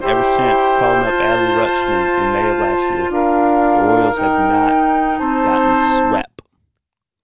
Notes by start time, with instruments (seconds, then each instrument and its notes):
0.00 bassoon E4, clarinet G4, oboe C5, flute G5
1.04 bassoon F4, clarinet F4, flute A5
3.09 bassoon D4, oboe A#4, flute F5
4.12 clarinet D#4, bassoon D#4, flute G5
5.18 bassoon C4, oboe C5, flute A5